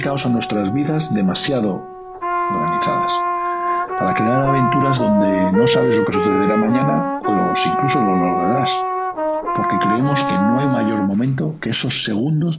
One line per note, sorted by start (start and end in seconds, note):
0.00 2.21 F#4
2.21 3.87 F4
3.88 4.43 F#4
4.46 4.97 F4
4.97 5.53 D#4
5.53 6.09 A#4
6.12 6.67 G#4
6.67 7.23 C#4
7.23 9.15 F#4
9.15 9.43 D#4
9.45 9.99 F4
9.99 11.11 C#4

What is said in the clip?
caos a nuestras vidas demasiado organizadas, para crear aventuras donde no sabes lo que sucederá mañana o incluso lo lograrás, porque creemos que no hay mayor momento que esos segundos